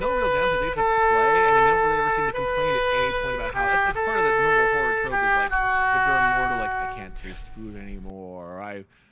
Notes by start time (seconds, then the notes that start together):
0.00 B4
0.76 A4
2.33 B4
3.53 G4
3.94 A4
5.11 G4
5.50 F#4